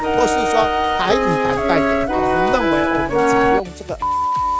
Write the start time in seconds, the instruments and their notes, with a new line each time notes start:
0.00 bassoon D#4, clarinet A#4, oboe D#5, flute F#5
1.04 bassoon C4, clarinet G#4, flute G#5
1.55 bassoon C#4, oboe C#5, flute E5
2.06 bassoon D#4, clarinet F#4, oboe B4, flute F#5
2.57 clarinet E4, bassoon E4, flute G#5
3.09 bassoon A#3, clarinet C#4, oboe C#5, flute F#5